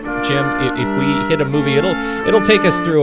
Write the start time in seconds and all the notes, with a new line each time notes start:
0.00 A#3 D4 F4 D5
0.73 G3 A#4 E5
1.48 A3 C#4 A4 F5
2.22 G3 D4 D5
2.61 F3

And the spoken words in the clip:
Jim, if we hit a movie, it'll it'll take us through